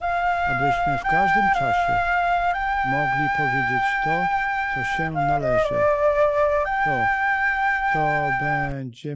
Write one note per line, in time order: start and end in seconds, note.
0.00 1.03 F5
1.03 1.54 G5
1.54 2.53 F5
2.53 5.10 G5
5.14 5.39 F5
5.40 5.64 D#5
5.64 6.65 D5
6.65 8.70 G5